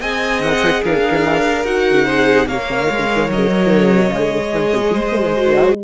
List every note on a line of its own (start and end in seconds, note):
0.00 0.82 C4
0.00 1.64 G#4
0.00 0.83 D#5
0.00 0.41 G#5
0.41 0.83 F#5
0.83 1.64 D4
0.83 2.05 A#4
0.83 1.65 F5
1.64 2.46 D#4
1.64 2.05 F#4
1.64 2.47 F#5
2.05 2.47 G#4
2.05 2.46 C5
2.46 2.87 A#3
2.46 4.12 A#4
2.46 4.93 C#5
2.46 3.30 F5
2.90 3.28 G#3
3.28 4.10 F#3
3.28 5.75 D#5
4.12 5.75 G#3
4.12 5.36 G#4
4.93 5.75 C5
5.36 5.75 F#4